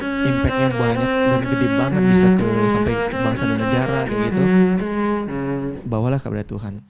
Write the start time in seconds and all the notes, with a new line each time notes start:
0.00 C#4
0.48 C4
0.70 A#3
0.94 C4
1.43 C#4
1.91 F#3
2.40 G#3
2.86 A#3
3.11 C4
3.36 C#4
3.59 C4
3.82 A#3
4.08 G#3
4.30 F#3
4.80 G#3
5.27 C#3